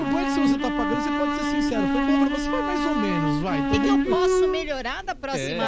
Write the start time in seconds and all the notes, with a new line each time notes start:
0.00 C#4
0.58 D4
1.73 C#4
2.28 D4
3.48 C#4
4.05 F#4